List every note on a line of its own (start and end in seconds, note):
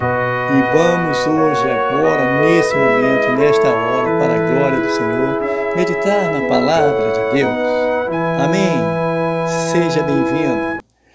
0.00 0.68 B2
0.00 2.68 F#4
0.00 1.34 B4
0.00 1.33 D#5
0.70 1.34 B3
1.34 2.01 A#3
1.34 2.01 C#5
1.34 2.02 C#5
2.02 2.36 B3
2.02 3.35 B4
2.02 2.70 D#5
2.36 2.70 A3
2.68 3.36 G#3
2.68 7.39 E4
2.68 3.02 E5
3.02 3.36 D#5
3.35 4.03 A3
3.35 4.70 A4
3.35 4.05 C#5
4.03 4.71 E3
4.03 5.40 B4
4.70 5.40 E4
4.70 6.72 G#4
5.40 6.40 C#4
5.40 6.74 E5
6.40 6.73 B3
6.74 7.42 A3
6.74 7.43 C#5
6.74 8.09 F#5
7.39 8.08 B3
7.39 8.06 D#4
7.39 10.80 B4
8.06 10.10 E3
8.06 10.76 E4
8.06 10.80 G#5
10.10 10.78 E4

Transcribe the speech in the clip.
e vamos hoje, agora, nesse momento, nesta hora, para a glória do Senhor, meditar na palavra de Deus. Amém? Seja bem-vindo.